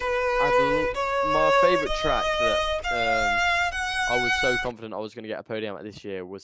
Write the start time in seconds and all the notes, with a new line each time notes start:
0.00 B4
0.94 C#5
1.85 D#5
2.83 F5
3.71 F#5